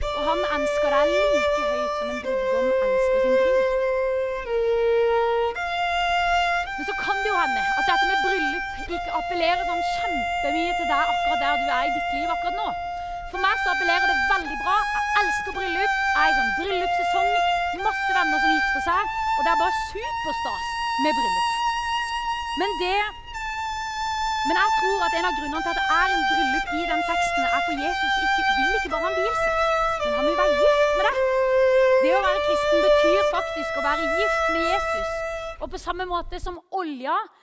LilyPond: \new Staff \with { instrumentName = "violin" } { \time 4/4 \tempo 4 = 54 d''2 c''2 | ais'4 f''4 g''2 | f''1 | g''4 gis''4 g''4 f''4 |
g''4 a''4 ais''2~ | ais''4 a''2 g''4 | f''4 g''4 e''4 d''4 | c''4 d''4 e''2 | }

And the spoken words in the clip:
og han elsker deg like høyt som en brudgom elsker sin brud. Men så kan det jo hende at dette med bryllup ikke appellerer sånn kjempemye til deg akkurat der du er i ditt liv akkurat nå. For meg så appellerer det veldig bra. Jeg elsker bryllup. Jeg er i sånn bryllupssesong. Masse venner som gifter seg. Og det er bare superstas med bryllup. Men, det, men jeg tror at en av grunnene til at det er en bryllup i den teksten, er for Jesus ikke, vil ikke bare ha en vielse, men han vil være gift med deg. Det å være kristen betyr faktisk å være gift med Jesus. Og på samme måte som olja